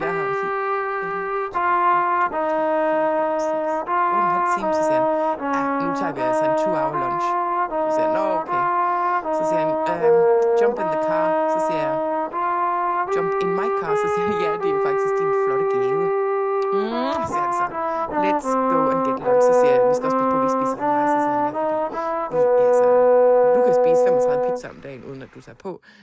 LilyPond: \new Staff \with { instrumentName = "trombone" } { \time 4/4 \tempo 4 = 78 g'2 f'4 dis'4~ | dis'4 f'4 dis'4 cis'4 | dis'4 f'4 dis'4 f'4 | dis'4 ais4 dis'2 |
f'4 g'4 gis'4 g'4~ | g'2 e'8 f'8 e'8 d'8 | c'4 b4 c'4 d'4 | dis'8 e'8 b2. | }